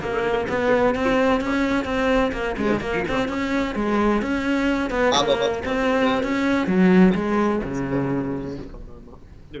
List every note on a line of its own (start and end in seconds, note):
0.00 0.47 A#3
0.48 0.95 B3
0.95 1.40 C4
1.40 1.84 C#4
1.84 2.31 C4
2.32 2.55 A#3
2.57 2.80 G#3
2.80 3.04 A#3
3.08 3.28 C4
3.28 3.75 C#4
3.75 4.21 G#3
4.21 4.90 C#4
4.90 5.13 B3
5.16 5.63 A#3
5.65 6.23 C4
6.23 6.67 C#4
6.67 7.14 F#3
7.14 7.61 G#3
7.63 8.57 C#3